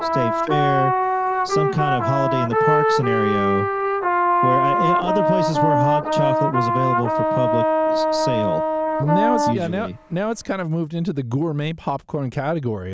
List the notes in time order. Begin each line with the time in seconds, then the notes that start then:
0.00 E4
0.49 F#4
1.49 G4
1.77 F#4
2.00 E4
2.51 A4
3.02 G4
4.02 F4
5.06 D#4
5.53 D4
6.04 D#4
6.53 F4
7.05 D#4
9.06 D4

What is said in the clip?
state fair, some kind of holiday in the park scenario where uh, other places where hot chocolate was available for public sale. Well now it's yeah, now now it's kind of moved into the gourmet popcorn category.